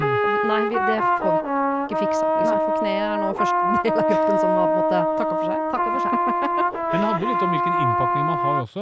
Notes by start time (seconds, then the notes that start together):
0.00 G#4
0.73 F#4
0.98 F4
1.20 D#4
1.44 C#4
1.90 D#4
3.38 F4
3.85 D#4
5.76 F4
6.73 E4
7.22 F4